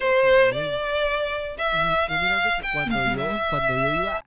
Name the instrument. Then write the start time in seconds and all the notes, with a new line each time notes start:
violin
0.00 C5
0.51 D5
1.57 E5
2.08 F5
2.62 G5
2.90 F5
3.17 E5